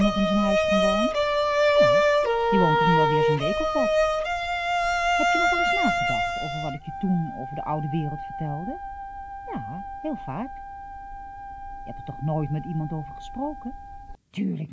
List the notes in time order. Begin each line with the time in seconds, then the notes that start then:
0.00 D#5
1.14 D5
2.24 A#4
3.40 D#5
4.24 F5
6.79 G5